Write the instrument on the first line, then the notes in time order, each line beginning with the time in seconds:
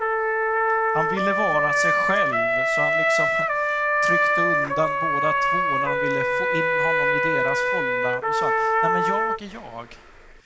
trumpet
0.00 A4
1.16 D5
2.32 E5
3.48 D5
4.68 C#5
5.86 B4
8.22 A4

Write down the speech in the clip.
Han ville vara sig själv, så han liksom tryckte undan båda två när de ville få in honom i deras folla. Då sa han, nej men jag är jag.